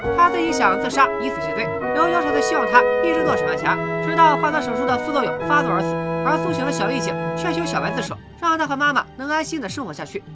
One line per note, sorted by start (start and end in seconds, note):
0.00 0.46 A#3
0.00 0.47 C#4
0.00 0.90 A#4
0.00 0.90 F#5
0.46 0.91 C4
0.46 0.92 D#4
0.90 1.81 C#4
0.90 1.81 E4
0.90 1.35 G#4
0.90 1.80 E5
1.39 1.83 A#4
1.80 2.26 B3
1.80 2.70 F#4
1.80 3.16 B4
1.80 3.58 D#5
2.28 2.71 A3
2.71 3.16 G#3
2.71 3.61 B3
3.16 3.60 F#3
3.16 3.60 A4
3.58 4.49 E3
3.58 4.92 E4
3.58 4.51 G#4
3.58 4.48 E5
4.48 5.39 B3
4.48 7.63 B4
4.48 5.38 F#5
4.92 5.37 D#4
5.39 8.07 E3
5.39 8.07 E4
5.39 8.07 G#5
7.63 8.07 C#5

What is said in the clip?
他自己想自杀以死谢罪，刘教授则希望他一直做审判侠，直到换做手术的副作用发作而死。而苏醒的小狱警劝求小白自首，让他和妈妈能安心的生活下去。